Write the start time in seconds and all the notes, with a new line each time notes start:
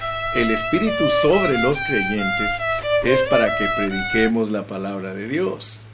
0.00 E5
0.86 D5
1.32 E5
1.51 F5
1.74 G5
2.17 F5
2.59 E5
2.82 D5
3.06 C5
3.26 D5
3.46 E5
3.89 F#5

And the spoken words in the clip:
El Espíritu sobre los creyentes es para que prediquemos la palabra de Dios.